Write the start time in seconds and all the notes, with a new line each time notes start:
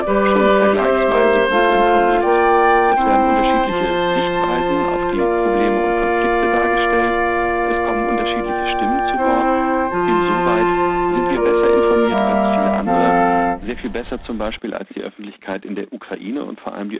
0.00 G4 D5
0.06 G3 B4
0.73 C4 C5 E5
1.12 A#3
1.49 A3 F4 F5
2.20 A#3 D5 G5
2.95 C4 E4 C5
3.67 F3 F4 A5
5.14 A#3 D5 F5
8.43 G5
9.16 C4 E4 C5
9.90 F3 F4 A5
11.35 A#3 A#4 D5
12.07 G3 A#3 E5
12.84 F3 C4 A4 F5